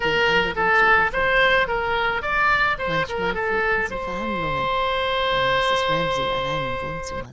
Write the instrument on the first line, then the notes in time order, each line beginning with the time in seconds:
oboe
0.00 A#4
0.55 A4
1.12 C5
1.67 A#4
2.21 D5
2.78 C5
3.08 A#4
3.34 A4
3.90 C5